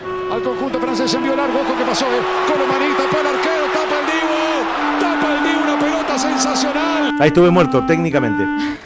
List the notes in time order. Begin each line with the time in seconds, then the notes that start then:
0.00 F#4
0.68 E4
2.03 F#4
4.05 E4
4.76 D4
6.07 C4
6.73 D4
7.42 C4
8.08 D4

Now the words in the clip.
Al conjunto francés envió largo, ojo que pasó, Colomanita, para el arquero, tapa el Divo, tapa el Divo, una pelota sensacional. Ahí estuve muerto técnicamente.